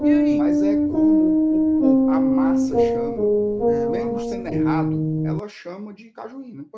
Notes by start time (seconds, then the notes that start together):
0.00 D4
0.92 D#4
1.80 C4
2.73 A#3
3.16 G#3
3.60 A#3
4.50 D#3